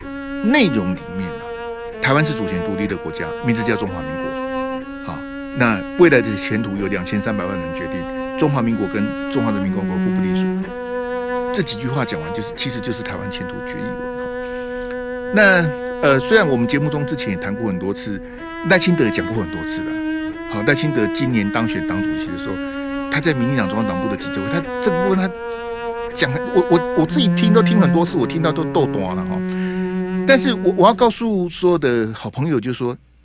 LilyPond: \new Staff \with { instrumentName = "cello" } { \time 4/4 \tempo 4 = 62 cis'4 ais4 a4 ais4 | c'4 cis'2 c'4~ | c'4 cis'4 fis4 b4 | ais4 b2.~ |
b2. e'4 | dis'4 e'4 dis'4 cis'4 | c'4 cis'8 b8 ais4 b4 | f4 cis4 fis2 | }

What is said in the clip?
内容里面呐、啊。台湾是主权独立的国家，名字叫中华民国。好，那未来的前途由两千三百万人决定。中华民国跟中华人民共和国互不隶属。这几句话讲完，就是其实就是台湾前途决议文哈。那呃，虽然我们节目中之前也谈过很多次，赖清德也讲过很多次的。好，赖清德今年当选党主席的时候，他在民进党中央党部的记者会，他这个部分他讲，我我我自己听都听很多次，我听到都逗短了哈。但是我我要告诉所有的好朋友，就是说，